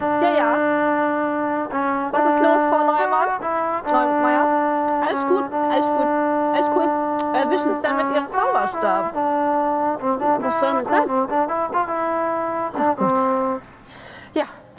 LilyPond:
\new Staff \with { instrumentName = "trombone" } { \time 4/4 \tempo 4 = 141 d'1 | cis'4 d'2 fis'4 | e'4 d'2. | cis'4 d'2.~ |
d'2~ d'8 cis'4 fis'8~ | fis'8 e'4 d'2 c'8 | d'8 e'4 d'8 c'8 d'8 e'8 f'8 | e'2 d'8 c'4. | }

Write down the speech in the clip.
ja, ja. Was ist los, Frau Neumann? Neumeier? Alles gut, alles gut, alles cool. Äh, Was Wischen, ist denn mit Ihrem Zauberstab? was soll damit sein? Ach Gott. Ja,